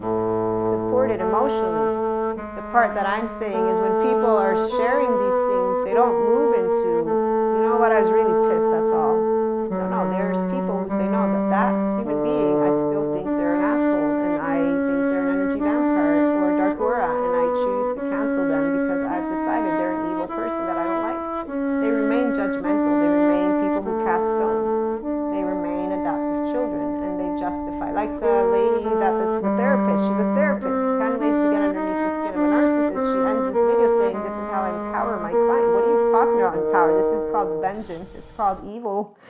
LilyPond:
\new Staff \with { instrumentName = "bassoon" } { \time 4/4 \tempo 4 = 51 a,4 a4 gis4 a4 | b4 ais4 a2~ | a16 fis4 g4 d4 d'8.~ | d'16 cis'4 d'4 b4 cis'8.~ |
cis'16 dis'4 e'4 cis'4 d'8.~ | d'16 a4 d'2~ d'8. | ais8 a8 g4 c'8 d'8 dis'8 d'8 | c'8 ais8 gis4 ais4 dis4 | }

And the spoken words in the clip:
supported emotionally. The part that I'm saying is when people are sharing these things, they don't move into, you know what, I was really pissed, that's all. No, no, there's people who say, no, that, that human being, I still think they're an asshole and I think they're an energy vampire or dark aura and I choose to cancel them because I've decided they're an evil person that I don't like. They remain judgmental. They remain people who cast stones. They remain adaptive children and they justify, like the lady that is the therapist. She's a therapist. 10 ways to get underneath the skin of a narcissist. She ends this video saying, This is how I empower my client. What are you talking about, empower? This is called vengeance. It's called evil.